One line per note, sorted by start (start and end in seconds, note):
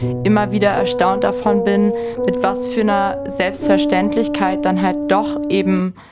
0.00 0.71 B2
0.74 1.44 B3
1.44 2.16 A#3
2.16 2.86 B3
2.86 3.58 C#4
3.62 5.79 D4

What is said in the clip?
immer wieder erstaunt davon bin, mit was für einer Selbstverständlichkeit dann halt doch eben